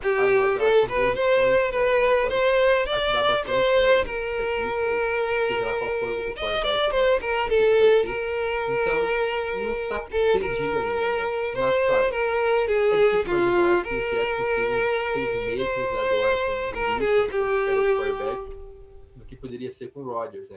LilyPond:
\new Staff \with { instrumentName = "violin" } { \time 4/4 \tempo 4 = 104 g'4 a'8 b'8 c''4 b'4 | c''4 d''4 c''4 ais'4~ | ais'2. dis''8 d''8 | c''8 ais'8 a'4 ais'2~ |
ais'4. a'8 ais'2 | c''4 ais'4 gis'4 f'4 | ais'2. c''4~ | c''4 ais'8 gis'8 g'2 | }